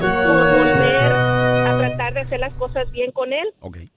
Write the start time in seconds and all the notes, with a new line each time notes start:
0.00 F#3 A#3 F#4 C#5
0.24 E3
0.47 D#3
0.74 C#3
0.98 B2 B3 D#5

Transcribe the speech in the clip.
por volver a tratar de hacer las cosas bien con él